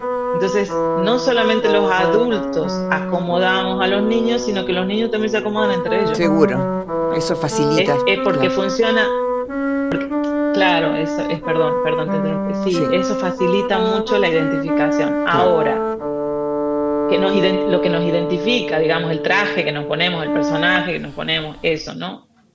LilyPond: \new Staff \with { instrumentName = "bassoon" } { \time 4/4 \tempo 4 = 92 b4 e4 b8 dis8 e8 cis8 | fis4 b,2.~ | b,8 b8 a8 g8 fis8 e4 a8 | b8 c'4 b4 cis'4 d'8~ |
d'4. b4 g4 c'8~ | c'8 b8 a8 b8 cis'8 d'4 a8~ | a8 d2.~ d8~ | d2. d'4 | }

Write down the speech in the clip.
Entonces, no solamente los adultos acomodamos a los niños, sino que los niños también se acomodan entre ellos. Seguro, eso facilita. Es, porque funciona, Claro, eso es, perdón, perdón, te interrumpí. Sí, eso facilita mucho la identificación. Ahora, que nos, lo que nos identifica, digamos, el traje que nos ponemos, el personaje que nos ponemos, eso, ¿no?